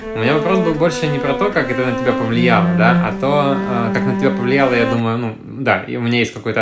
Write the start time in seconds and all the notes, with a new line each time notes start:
0.00 A3
0.75 B3
1.53 C4
2.33 F3
3.07 G3
4.60 C4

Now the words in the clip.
У меня вопрос был больше не про то, как это на тебя повлияло, да, а то, э, как на тебя повлияло, я думаю, ну, да, и у меня есть какой-то